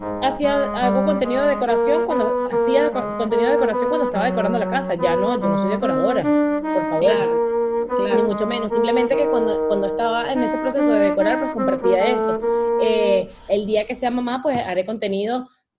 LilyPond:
\new Staff \with { instrumentName = "bassoon" } { \time 4/4 \tempo 4 = 145 gis,4 gis4 g4 gis4 | ais4 b4 ais4 gis4 | ais4 b4 fis2 | b4 g4 c'4 d'4 |
dis'4 ais2 b8 ais8 | gis4 ais4 dis2~ | dis4 dis'4 d'4 dis'4 | c'8 ais8 a4 ais2 | }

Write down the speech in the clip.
hacía, hago contenido de decoración cuando, hacía contenido de decoración cuando estaba decorando la casa. Ya no, yo no soy decoradora, por favor. Claro, claro. Ni mucho menos. Simplemente que cuando, cuando estaba en ese proceso de decorar, pues compartía eso. Eh, el día que sea mamá, pues haré contenido